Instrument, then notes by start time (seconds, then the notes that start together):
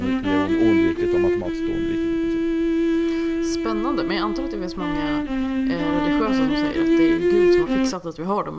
viola
0.00 C4
0.24 D4
0.47 E4
0.96 F4
1.44 E4
4.79 D4
5.26 C4
5.78 D4
6.25 C4
6.48 D4
6.75 E4
7.20 F4
7.66 C4